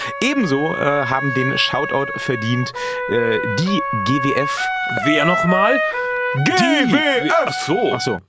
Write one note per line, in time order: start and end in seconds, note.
0.00 2.73 C#5
2.74 3.64 B4
3.66 4.57 C#5
4.57 5.02 F#5
5.02 5.46 E5
5.46 5.92 D#5
5.92 6.36 B4
6.36 8.18 F#5